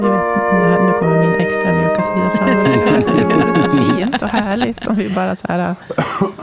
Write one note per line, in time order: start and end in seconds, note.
0.00 0.50 A#3
0.00 1.01 F4
0.00 2.01 A#4
0.00 1.01 D5
0.53 1.00 G#3
1.00 2.00 G3
1.00 3.04 D#4
1.00 1.98 D#5
1.98 4.02 G#4
1.98 2.98 C5
2.04 3.04 G#3
3.04 4.04 F3
3.04 4.05 C#4
3.04 4.04 C#5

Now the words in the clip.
Jag vet, här, nu kommer min extra mjuka sida fram. det vore så fint och härligt om vi bara så här...